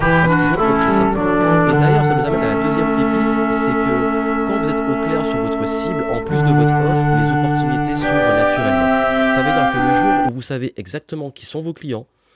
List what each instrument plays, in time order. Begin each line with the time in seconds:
0.00 double bass E3, clarinet E4, oboe G4, flute B4
0.26 clarinet D4, oboe F#4
0.57 double bass A3, clarinet C#4, oboe E4, flute A4
0.85 double bass G3
1.14 double bass F#3, clarinet D4, oboe A4, flute D5
1.41 double bass E3
1.71 double bass D3, flute F#5
2.25 double bass A3, clarinet C#4, flute E5
6.28 double bass D3, clarinet D4, flute F#5
7.99 double bass B3, oboe G4, flute D5
8.55 double bass C4, clarinet C4, flute E5
9.42 flute F5
9.72 double bass B3, clarinet D4, flute G5